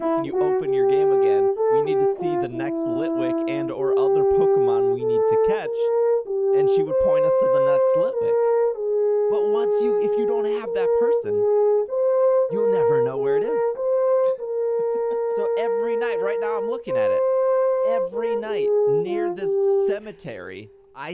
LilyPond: \new Staff \with { instrumentName = "horn" } { \time 4/4 \tempo 4 = 96 e'8 fis'8 g'4. a'8 g'8 f'8 | e'2 g'2 | a'4 ais'4 g'4 c''4~ | c''4 ais'4 gis'2~ |
gis'4 ais'4 gis'4 c''4 | ais'4 gis'8 ais'8 c''4 ais'4~ | ais'2. c''4~ | c''4 ais'8 gis'4 f'8 g'4 | }